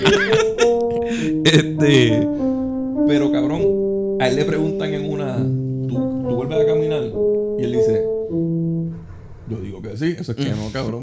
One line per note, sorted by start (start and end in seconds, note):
0.00 0.26 G3
0.26 0.56 A3
0.59 1.17 A#3
1.17 1.77 D#3
1.77 2.07 D#4
2.08 2.38 D4
2.38 2.95 C4
2.95 3.54 D4
3.58 5.34 G3
5.34 5.94 C3
5.94 6.23 C4
6.23 6.52 B3
6.52 7.12 A3
7.13 7.73 G#3
7.73 8.29 A3
8.29 8.88 E3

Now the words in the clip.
Este. Pero cabrón, a él le preguntan en una. ¿Tú, tú vuelves a caminar? Y él dice. Yo digo que sí, eso es que no, cabrón.